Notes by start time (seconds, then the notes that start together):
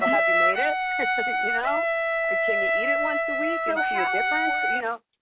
0.00 E5
0.55 F#5
1.63 E5
3.75 F#5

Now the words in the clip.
well, have you made it? you know, can you eat it once a week So and see a difference? You know,